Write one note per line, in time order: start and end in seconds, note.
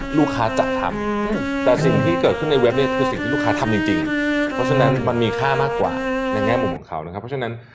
0.00 0.44 C#4
0.44 0.90 C4
0.90 1.33 G#3
1.33 1.78 C#4
1.80 2.25 C4
2.26 2.70 A#3
2.70 3.15 C4
3.17 3.62 D4
3.63 4.05 D#4
4.05 4.50 D4
4.50 4.95 C4
4.96 5.84 A#3
5.84 6.75 C4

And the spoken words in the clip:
ลูกค้าจะทำอืมแต่สิ่งที่เกิดขึ้นในเว็บเนี่ยคือสิ่งที่ลูกค้าทำจริง ๆ เพราะฉะนั้นอืมมันมีค่ามากกว่าในแง่มุมของเขานะครับ เพราะฉะนั้น